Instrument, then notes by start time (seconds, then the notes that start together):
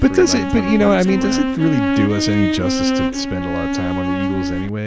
viola
0.00 C#4
1.05 C4
1.59 C#4
2.09 D#4
2.60 C4
3.12 C#4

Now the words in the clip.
But does it? But you know, what I mean, does around. it really do us any justice to spend a lot of time on the Eagles anyway?